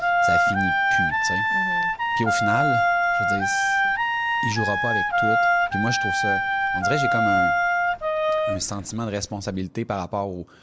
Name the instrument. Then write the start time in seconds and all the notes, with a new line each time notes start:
clarinet
0.00 F5
0.54 G5
1.10 A5
1.98 A#5
2.25 F5
3.39 G5
3.96 A#5
4.54 G#5
5.11 F5
5.70 G5
6.81 F5
8.00 D#5